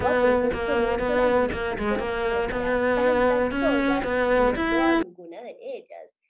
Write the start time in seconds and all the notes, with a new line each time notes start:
0.00 B3
0.53 A#3
0.99 B3
1.52 A#3
1.78 G#3
1.98 A#3
2.51 B3
3.51 C#4
4.04 B3
4.55 E4